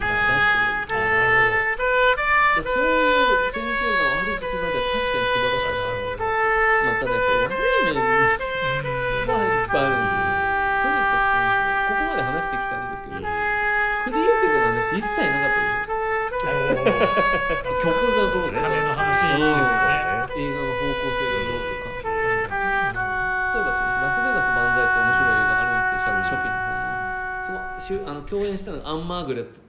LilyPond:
\new Staff \with { instrumentName = "oboe" } { \time 4/4 \tempo 4 = 68 gis'4 a'4 b'8 d''8 b'4 | cis''4 b'2 a'4 | b'8 c''8 a'8 c''8 b'8 a'8 g'4~ | g'2. gis'4 |
a'4 gis'4 a'8 b'8 cis''4 | b'4 a'8 g'8 fis'4 b'4~ | b'4 a'8 g'8 fis'2~ | fis'1 | }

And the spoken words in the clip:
に出してるわけです、あだかなるほど。らそういう選球眼はある時期までは確かに素晴らしかったです。まあ、ただやっぱり悪い面うん。はいっぱいあるんですよね。うん。とにかくそのですね。ここまで話してきたんですけど、うんクリエイティブな話一切なかったでしょ？曲がどうとか、金の話うんですよね。そうね映画の方向性がどうとか、うん。とにかく、例えばそのラスベガス万歳って面白い映画あるんですけど、うん。初期の方の、そこしゅあの共演したのがアン・マーグレット